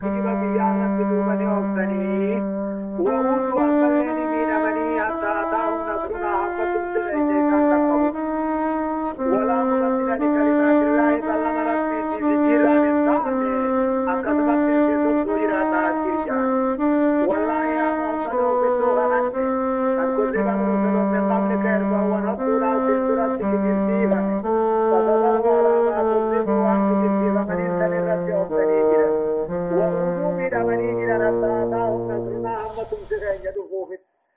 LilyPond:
\new Staff \with { instrumentName = "bassoon" } { \time 4/4 \tempo 4 = 59 g2. c'8 d'8 | dis'4 e'4 f'4 d'4 | dis'4 c'4 d'4 dis'4 | d'4 c'4 d'4 dis'4 |
c'8 d'8 dis'4 b4 c'4 | g2 c'4 g4 | a4 ais8 a8 g4 f4 | dis4 f4 ais,2 | }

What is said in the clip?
كجب بيارة دوبني أبسني. وأوذوا أما اللين مين أمني حتى أتاهم نصرنا هم تنسر إجيسان دقبوا ولا مبدل لكلمات الله بل لما ربي تجيران انتان اقسمت انسي سب سوجرا داشير جان والله يا محمد وفتو خدت قد كذبت رسل من قبلك اربعوا ونهدوا لا سندرت كجيب سيفا فصبروا على ما كذبوا وان كجيب سيفا منين سنرت اوبتني جرا وأوذوا من أمني جرا حتى أتاهم نصرنا هم تمسكين يدفوفت